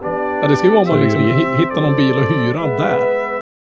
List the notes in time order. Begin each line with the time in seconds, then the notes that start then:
0.00 B3 D4 G4 D5
0.84 C4 E5
1.70 F#3 A4 D5
2.56 G#3 B3 B4 E5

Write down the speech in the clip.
ja, det ska ju vara om Så man liksom hi- hittar någon bil att hyra där.